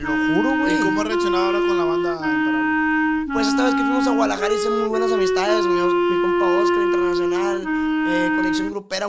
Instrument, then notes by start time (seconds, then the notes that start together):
clarinet
0.02 D#4
1.08 F4
2.19 D#4
3.25 C#4
4.36 G#4
4.89 F#4
5.44 F4
7.61 D#4